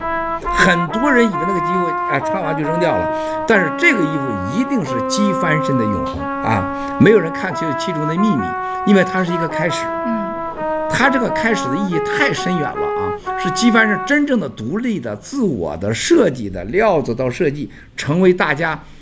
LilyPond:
\new Staff \with { instrumentName = "trombone" } { \time 4/4 \tempo 4 = 136 e'4 f'4 e'4 f'4~ | f'4 dis'8 cis'8 dis'2 | cis'2. c'4~ | c'2 cis'2~ |
cis'4 e'4. f'8 fis'4~ | fis'4 e'8 dis'8 e'2 | dis'4 e'8 dis'8 cis'4 gis'4 | fis'4 gis'4 fis'2 | }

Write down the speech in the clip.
很多人以为那个衣服啊穿完就扔掉了，但是这个衣服一定是机翻身的永恒啊！没有人看清其中的秘密，因为它是一个开始。嗯。它这个开始的意义太深远了啊！是机翻身真正的独立的、自我的设计的料子到设计，成为大家